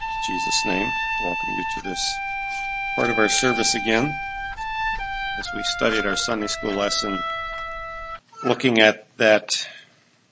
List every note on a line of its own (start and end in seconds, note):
0.00 1.82 A5
1.83 4.56 G5
4.56 4.98 A5
4.98 5.44 G5
5.45 6.36 F5
6.39 8.19 E5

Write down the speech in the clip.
Jesus' name. Welcome you to this part of our service again. As we studied our Sunday school lesson, looking at that